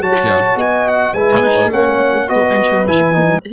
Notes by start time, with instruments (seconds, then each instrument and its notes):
0.00 tuba F#3, trombone F#4, horn C#5, trumpet A5
0.55 tuba B3, horn D#5, trumpet G#5
0.88 trumpet F#5
1.13 tuba G#3, trombone E4, horn B4, trumpet G#5
1.43 trombone D#4
1.71 tuba A#3, trombone C#4, horn C#5, trumpet F#5
2.27 tuba B3, trombone F#4, horn B4, trumpet D#5
2.86 tuba E3, trombone E4, trumpet G#5
3.13 trombone D#4